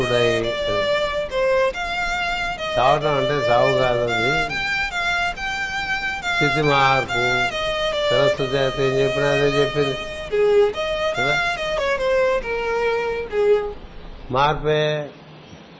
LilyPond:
\new Staff \with { instrumentName = "violin" } { \time 4/4 \tempo 4 = 140 dis''4 d''2 c''4 | f''2 dis''4 d''4~ | d''4. f''4 g''4 f''8~ | f''8 g''2 f''4 g''8~ |
g''8 f''4 dis''4 d''4 dis''8~ | dis''1 | gis'4 dis''4 f''4 dis''8 cis''8 | c''4 ais'2 gis'4 | }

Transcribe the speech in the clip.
die అని. చావటం అంటే చావు కాదు అది. స్థితి మార్పు. సరస్వతి అయితే ఏం చెప్పినా అదే చెప్పింది. కదా? మార్పే.